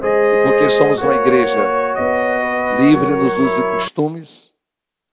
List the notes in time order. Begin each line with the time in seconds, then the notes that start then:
0.00 G#3 G#4 C5 D#5
0.97 A#3 F#4 C#5
1.95 B3 D#5
2.41 B4
2.90 F#3 A#4 C#5
3.39 E4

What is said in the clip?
e porque somos uma igreja livre nos usos e costumes,